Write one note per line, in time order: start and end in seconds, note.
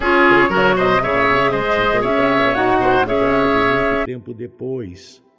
0.00 0.49 C#4
0.00 0.49 F4
0.00 0.49 G#4
0.00 0.78 C#5
0.49 1.00 F#3
0.49 0.99 F#4
0.49 0.74 A#4
0.76 1.01 C5
0.76 1.02 D#5
1.02 1.53 C#3
1.02 2.54 G#4
1.02 1.51 C#5
1.02 1.51 E5
1.51 2.03 G#3
1.51 2.01 C5
1.51 2.02 D#5
2.01 2.54 C#4
2.01 2.77 C#5
2.01 2.54 E5
2.54 3.04 D#4
2.54 3.05 F#4
2.54 3.05 F#5
2.80 3.06 C5
3.04 4.06 C#4
3.04 4.06 G#4
3.04 4.06 C#5
3.04 4.06 E5